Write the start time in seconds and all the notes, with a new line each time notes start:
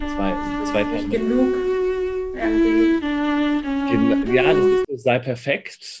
0.00 D4
1.17 F#4
2.41 E4
3.01 D4
3.63 C#4
4.27 F#4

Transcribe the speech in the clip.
Zwei, das zwei ist nicht genug, irgendwie. Gen ja, das ist sei perfekt.